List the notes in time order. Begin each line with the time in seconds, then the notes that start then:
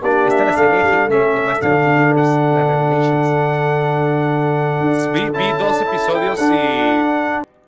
0.00 A#3 D4 G4 D5
0.29 E5
0.55 A3 A4 F5
0.82 G3
1.07 A3 C#4 E5
1.61 D3 D4 F5
2.16 F#5
4.80 D4
5.33 C#4 E4 A5
5.61 D4
5.84 E4
6.14 G5
6.37 D4 F#5